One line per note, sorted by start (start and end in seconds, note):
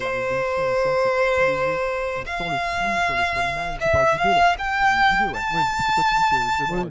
0.00 2.24 C5
2.26 3.78 F5
3.80 4.18 E5
4.18 4.56 F5
4.58 5.33 G5
5.33 6.84 A5